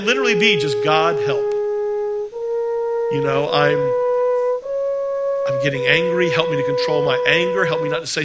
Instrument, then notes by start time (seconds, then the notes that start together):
horn
0.00 G#4
2.32 A#4
3.46 B4
4.62 C#5
5.73 B4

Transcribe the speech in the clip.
literally be just, God, help. You know, I'm. I'm getting angry. Help me to control my anger. Help me not to say